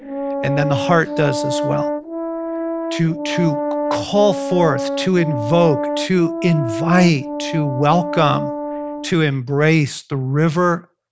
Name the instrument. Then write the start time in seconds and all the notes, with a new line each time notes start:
horn
0.00 C#4
1.01 D4
2.02 E4
3.08 D4
4.08 C#4
5.10 D4
6.12 E4
7.14 D4